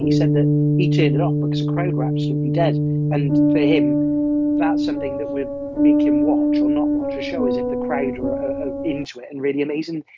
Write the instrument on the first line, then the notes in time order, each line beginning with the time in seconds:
tuba
0.00 D3
3.28 D4
4.92 C#4
5.75 D4
6.98 C#4
7.36 B3
8.21 C#4